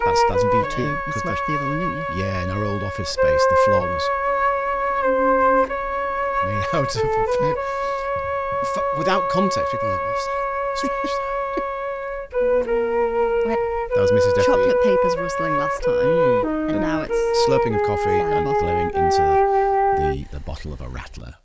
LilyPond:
\new Staff \with { instrumentName = "flute" } { \time 4/4 \tempo 4 = 95 ais'8 b'8 cis''2.~ | cis''4 c''4 cis''2 | c''4 cis''2 a'8 b'8 | cis''1~ |
cis''2.~ cis''8 b'8 | ais'2 b'2 | cis''4 b'4 dis'4 ais'4 | gis'2 g'2 | }